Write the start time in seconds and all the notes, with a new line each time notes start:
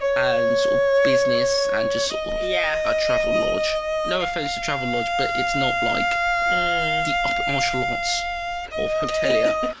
0.00 C#5
2.10 D#5
4.20 F5
8.71 D#5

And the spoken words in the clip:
and sort of business and just sort of Yeah. a travel lodge. No offense to travel lodge, but it's not like Mm. the upper echelons of hotelier.